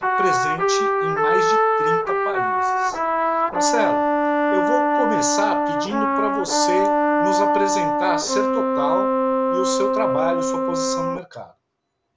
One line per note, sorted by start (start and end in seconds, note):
0.02 0.58 F#4
0.58 1.16 G4
1.16 2.04 A4
2.06 2.34 G4
2.34 2.93 F#4
2.94 3.52 E4
3.53 5.89 D4
5.89 6.48 C#4
6.49 8.25 D4
8.26 11.19 C4